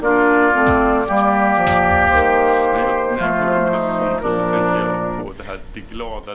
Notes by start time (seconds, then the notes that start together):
0.00 A#3 D4 F4 D5
0.52 A3 C4
1.07 G3 A#3 G4
1.56 F3
2.08 D#3 C5
3.17 F3 A3 F4
3.71 D#4
4.19 A#2 F3 D4 A#4